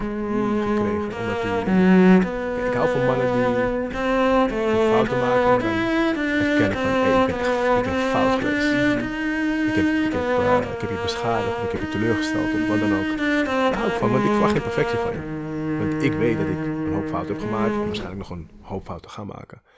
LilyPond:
\new Staff \with { instrumentName = "cello" } { \time 4/4 \tempo 4 = 107 gis2 ais4 fis4 | b2. c'4 | a4 b4 e'4 d'4 | c'4 b4 c'4 d'4 |
dis'2 b4 ais4~ | ais4 dis'2~ dis'8 d'8 | c'8 ais8 gis4 ais4 dis4~ | dis2. gis4 | }